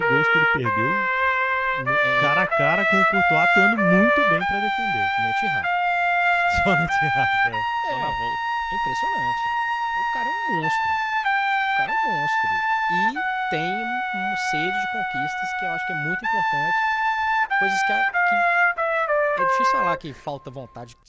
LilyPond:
\new Staff \with { instrumentName = "trumpet" } { \time 4/4 \tempo 4 = 96 ais'4 c''2 d''4 | e''4 f''4 d''4 g''4~ | g''4 f''2 g''4 | ais''1~ |
ais''4 a''4 g''4 a''4~ | a''4 fis''2.~ | fis''2 a''2 | g''4 f''4 e''8 d''8 c''4 | }